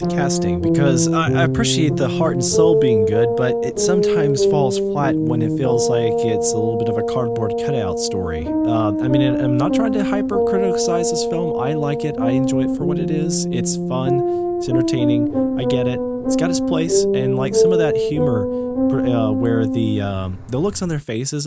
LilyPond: \new Staff \with { instrumentName = "tuba" } { \time 4/4 \tempo 4 = 96 f4 e4 c4 f4 | a4 ais4 gis4 g4 | dis4 ais2.~ | ais4. dis'4 d'4 c'8~ |
c'8 ais2. c'8~ | c'8 f2 f'4 e'8 | d'8 c'8 b4 c'4 g4 | a4 b4 c'2 | }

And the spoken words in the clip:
the casting? Because I appreciate the heart and soul being good, but it sometimes falls flat when it feels like it's a little bit of a cardboard cutout story. Uh, I mean, I'm not trying to hyper criticize this film. I like it. I enjoy it for what it is. It's fun. It's entertaining. I get it. It's got its place, and like some of that humor, uh, where the um, the looks on their faces